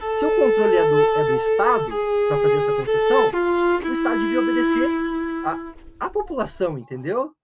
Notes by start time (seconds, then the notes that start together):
0.00 A4
1.89 G#4
2.86 A4
3.33 F4
3.83 E4